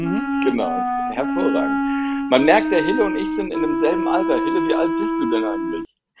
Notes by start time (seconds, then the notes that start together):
0.00 C#4
0.57 B3
1.16 C#4
2.33 D#4
3.50 E4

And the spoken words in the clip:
Mhm. Genau, hervorragend. Man merkt, der Hille und ich sind in demselben Alter. Hille, wie alt bist du denn eigentlich?